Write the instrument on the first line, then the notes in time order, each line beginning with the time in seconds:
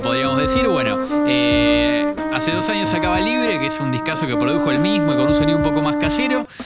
bassoon
0.00 C4
1.08 D4
2.16 D#4
4.31 D4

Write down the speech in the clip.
podríamos decir. Bueno, eh, hace dos años sacaba Libre, que es un discazo que produjo él mismo y con un sonido un poco más casero.